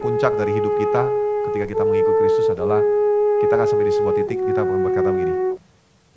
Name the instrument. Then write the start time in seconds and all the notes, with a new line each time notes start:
horn
0.00 G#4
1.73 A4
2.58 G#4
4.27 F#4